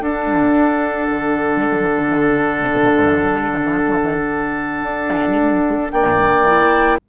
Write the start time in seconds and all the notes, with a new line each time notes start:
0.00 D4 A4 F#5
1.10 D3
4.82 D4
5.90 A#3 D5 G5
6.46 E4